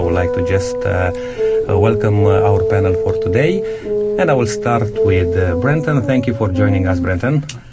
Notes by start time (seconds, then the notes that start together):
0.00 B3
1.36 A3
1.66 G#3
2.16 A3
3.83 G#3
4.93 A3
5.46 B3
5.99 C#4
6.54 C4